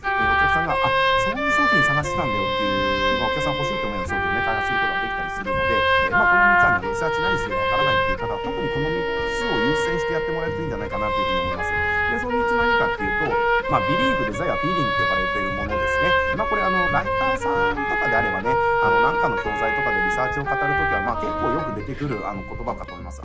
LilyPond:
\new Staff \with { instrumentName = "oboe" } { \time 4/4 \tempo 4 = 88 g'4 c''4 d''4 c''4~ | c''2 g'2 | c''4 f'4 ais'4 c''4 | ais'1 |
c''4 gis'4 ais'4 gis'8 ais'8 | c''4 cis''2 c''4 | cis''4 c''8 ais'8 gis'4 ais'4~ | ais'8 gis'4. g'4 dis'4 | }